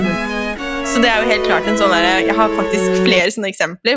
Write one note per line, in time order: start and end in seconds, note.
0.00 0.56 G#3
0.00 0.54 B3
0.00 0.27 E5
0.00 0.56 G#5
0.29 0.55 D#5
0.57 1.10 A#3
0.57 1.10 C#4
0.57 1.10 C#5
0.57 0.83 F#5
0.83 1.09 E5
1.10 1.34 B3
1.10 1.64 F#4
1.10 2.16 B4
1.10 1.62 D#5
1.34 1.61 A3
1.62 2.13 G#3
1.62 2.68 E4
1.62 2.16 E5
2.13 2.39 A3
2.13 3.20 A4
2.13 3.20 C#5
2.44 2.71 G#3
2.68 3.20 F#3
2.68 3.20 F#4